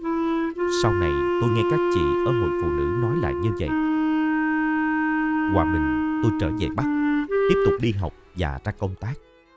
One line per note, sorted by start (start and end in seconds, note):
0.00 0.52 E4
0.55 3.63 F4
3.63 6.74 D#4
6.75 7.26 D4
7.27 7.79 G4